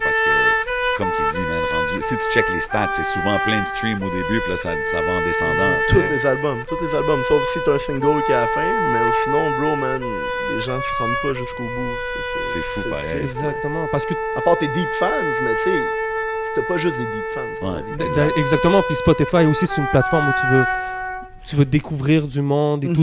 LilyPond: \new Staff \with { instrumentName = "oboe" } { \time 4/4 \tempo 4 = 90 a'4 b'8 a'8 b'4 a'4 | g'2 b'4 a'4~ | a'2 b'2 | a'2. b'4 |
cis''4 b'2. | a'1~ | a'2. b'4~ | b'4 a'8 g'8 fis'2 | }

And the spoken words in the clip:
Parce que, comme qu'il dit, man, rendu. Si tu check les stats, c'est souvent plein de streams au début, puis là, ça, ça va en descendant. Tous les albums, tous les albums. Sauf si t'as un single qui est à la fin. Mais sinon, bro, man, les gens se rendent pas jusqu'au bout. C'est- fou, pareil. triste, Exactement. Parce que. À part tes deep fans, mais tu sais, t'as pas juste des deep fans dans Ouais. la vie. D- Exact. Exactement. Puis Spotify aussi, c'est une plateforme où tu veux, tu veux découvrir du monde et tout.